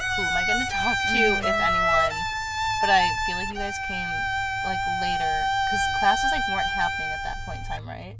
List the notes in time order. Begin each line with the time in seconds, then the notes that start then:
0.00 F#5
0.70 G5
1.42 E5
2.10 A5
3.55 G5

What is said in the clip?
who am I going to talk to if Mhm. anyone. But I feel like you guys came like later because classes like weren't happening at that point in time, right?